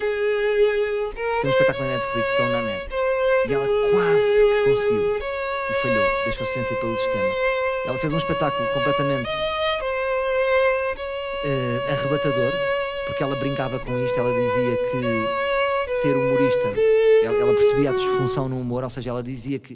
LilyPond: \new Staff \with { instrumentName = "violin" } { \time 4/4 \tempo 4 = 104 gis'2 ais'8 c''8 cis''4~ | cis''4 c''4 gis'2~ | gis'4 cis''2 c''4~ | c''2 cis''2 |
dis''4 c''2 cis''4~ | cis''1 | b'2 cis''4. b'8~ | b'4 a'4 gis'4 fis'4 | }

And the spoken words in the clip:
que tem um espetáculo na Netflix que é o Nanette. E ela quase que conseguiu. E falhou. Deixou-se vencer pelo sistema. Ela fez um espetáculo completamente uh, arrebatador, porque ela brincava com isto. Ela dizia que ser humorista, ela, ela, percebia a disfunção no humor, ou seja, ela dizia que.